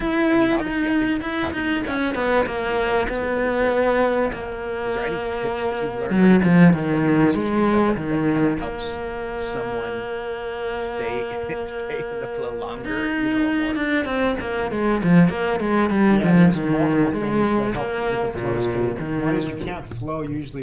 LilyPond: \new Staff \with { instrumentName = "cello" } { \time 4/4 \tempo 4 = 98 e'4 dis'4 e'8 dis'8 cis'8 b8 | ais4 b2 ais4~ | ais2 fis8 f8 dis4 | gis4 dis4 ais2~ |
ais1~ | ais4 dis'4. d'8 c'8 ais8 | gis8 f8 ais8 gis8 g8 f8 dis4 | gis4 ais4 ais,4 dis4 | }